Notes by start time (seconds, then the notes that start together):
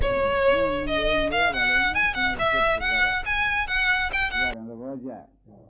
0.01 C#5
0.87 D#5
1.31 F5
1.53 F#5
1.94 G#5
2.14 F#5
2.39 E5
2.79 F#5
3.25 G#5
3.67 F#5
4.12 G5
4.30 F#5